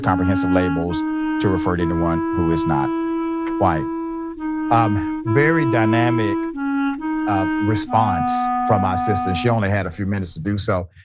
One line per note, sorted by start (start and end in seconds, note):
0.00 0.86 C#4
0.86 1.73 D#4
1.76 4.36 E4
4.36 5.23 D#4
5.23 6.52 E4
6.52 6.96 C#4
6.97 7.84 D#4
7.85 9.59 B3